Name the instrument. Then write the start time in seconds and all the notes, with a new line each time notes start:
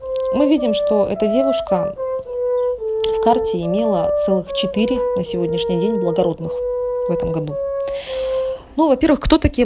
horn
0.00 C5
0.56 D5
1.15 E5
1.67 D5
1.96 C5
2.25 B4
2.78 A4
3.61 D5
4.45 C#5
4.73 B4
5.26 A#4
6.38 B4
7.47 C#5
8.06 C5